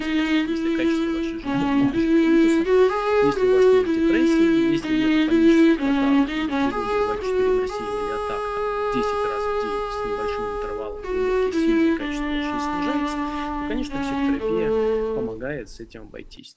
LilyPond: \new Staff \with { instrumentName = "viola" } { \time 4/4 \tempo 4 = 125 dis'4 e'2 cis'4 | e'4. fis'8 gis'4 fis'4 | e'2 dis'4 e'4 | cis'4 dis'8 cis'8 gis'4 fis'4 |
gis'1~ | gis'2. fis'4 | e'4 d'2.~ | d'4 cis'4 a2 | }